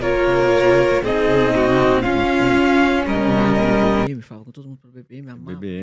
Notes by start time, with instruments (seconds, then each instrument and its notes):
0.00 cello A#3, viola F4, violin A#4 C#5
1.02 cello C4, viola D#4, violin G#4 D#5
1.55 violin F#4
2.01 viola C#4, cello C#4, violin F4 F5
3.06 cello G3, violin A#4 D#5